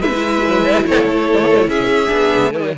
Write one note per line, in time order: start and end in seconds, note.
0.00 0.83 G#3
0.00 2.07 E4
0.00 0.84 B4
0.00 0.85 E5
0.86 1.68 A3
0.86 1.69 A4
0.86 1.69 C#5
1.68 2.09 C#4
1.68 2.51 G#4
1.68 2.51 E5
2.07 2.51 B3
2.07 2.48 D4